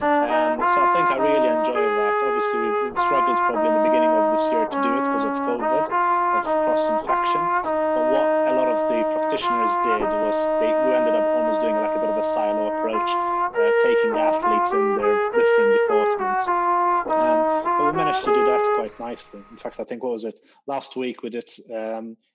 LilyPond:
\new Staff \with { instrumentName = "trombone" } { \time 4/4 \tempo 4 = 102 d'8 dis'8 f'4 dis'4 gis'4~ | gis'4 f'4 dis'2 | cis'4. dis'8 f'4 dis'4 | f'4 dis'2. |
f'4 dis'2.~ | dis'2 f'4 ais'4 | dis'8 f'8 g'8 gis'8 ais'4 gis'8 fis'8 | f'4 dis'4 f'8 fis'8 gis'4 | }